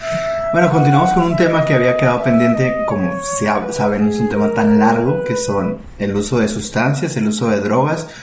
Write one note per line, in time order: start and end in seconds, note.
0.00 0.70 E5
0.70 1.24 F#5
1.28 1.44 E5
1.44 2.16 D#5
2.17 2.53 E5
2.53 2.89 D#5
2.89 3.60 C#5
3.60 3.96 B4
3.98 4.34 G#4
4.34 5.05 A#4
5.05 5.77 B4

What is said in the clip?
Bueno, continuamos con un tema que había quedado pendiente, como saben, es un tema tan largo que son el uso de sustancias, el uso de drogas,